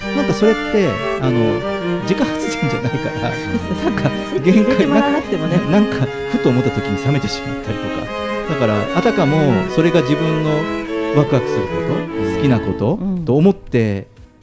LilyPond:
<<
  \new Staff \with { instrumentName = "violin" } { \time 4/4 \tempo 4 = 149 g''4 f''4 e''4 d''4~ | d''4 dis''4 f''4 g''4~ | g''4 dis''2 c''4 | cis''4 dis''2 f''4~ |
f''2. dis''4~ | dis''4 e''4 fis''4. e''8 | dis''2 e''4 cis''4 | b'2 a'2 | }
  \new Staff \with { instrumentName = "violin" } { \time 4/4 d''2 cis''4 a'4 | ais'1~ | ais'2. gis'4~ | gis'8 g'8 gis'2.~ |
gis'1 | c''4 cis''2 b'8 ais'8 | b'2. a'4~ | a'4 gis'4 e'2 | }
  \new Staff \with { instrumentName = "viola" } { \time 4/4 ais'4 a'4. g'8 f'4 | g'8 f'8 dis'4. d'8 dis'4~ | dis'1 | cis'4 c'2 cis'4~ |
cis'2. dis'4 | gis'2 cis'4 fis'4~ | fis'2 e'2 | fis'4 e'8 d'8 cis'2 | }
  \new Staff \with { instrumentName = "cello" } { \time 4/4 g4 d'4 a4 d4 | g8 f8 g8 dis8 ais4 dis4~ | dis4 g2 gis4 | ais4 gis2 cis4~ |
cis2 cis'4 c'4 | gis4 cis'8 b8 ais8 gis8 fis4 | b4 a4 gis4 a4 | d4 e4 a,2 | }
>>